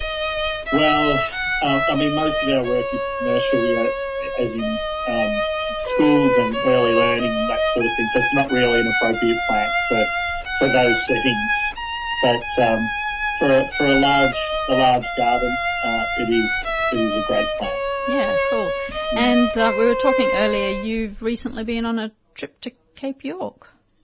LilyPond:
\new Staff \with { instrumentName = "violin" } { \time 4/4 \tempo 4 = 92 dis''4 e''4 fis''8 e''8 dis''4 | cis''2. dis''4~ | dis''4 b'4 cis''4 dis''4 | gis''4 fis''4 f''2 |
fis''4 gis''4 ais''4 gis''4~ | gis''4 fis''8 f''8 dis''4 f''4~ | f''4 fis''8 e''8 dis''4 cis''4~ | cis''4 dis''4 c''2 | }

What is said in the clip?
Well, um, I mean, most of our work is commercial, you know, as in um, schools and early learning and that sort of thing. So it's not really an appropriate plant for for those settings. But um, for for a large a large garden, uh, it is it is a great plant. Yeah, cool. And uh, we were talking earlier. You've recently been on a trip to Cape York.